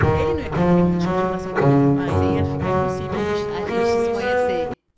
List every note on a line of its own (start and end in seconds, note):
0.01 0.54 D#3
0.56 1.05 F3
1.05 1.57 F#3
1.60 2.09 C#3
2.09 2.61 F#2
2.61 3.13 F#3
3.15 3.68 G#3
3.68 4.20 A#3
4.20 4.72 B3